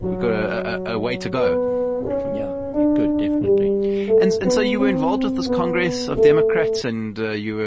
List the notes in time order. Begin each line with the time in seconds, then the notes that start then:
0.01 F#3
1.35 B3
2.05 C#4
2.73 D4
3.42 G3
4.07 A3
4.44 B3
4.78 C4
5.46 B3
6.15 A3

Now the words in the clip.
we've got a, a, a way to go. Yeah, you could, definitely. And, and so you were involved with this Congress of Democrats and uh, you were